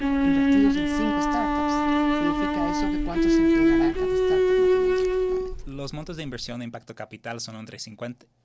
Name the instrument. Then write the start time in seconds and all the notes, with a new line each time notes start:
viola
0.00 C#4
0.74 D4
3.14 E4
3.95 F#4